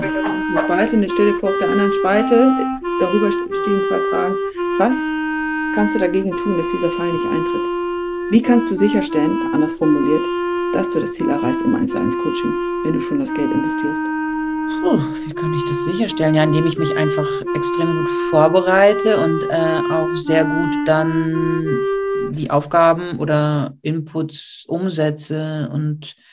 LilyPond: \new Staff \with { instrumentName = "clarinet" } { \time 4/4 \tempo 4 = 86 dis'4. f'8 g'4 c'4 | f'4 g'4. f'8 dis'4~ | dis'4 f'2. | e'8 d'8 e'4 f'2 |
e'4 f'2 dis'4~ | dis'2 f'4 dis'8 f'8 | g'4 f'2 g'4 | f'4 d'4 e'8 f'8 g'4 | }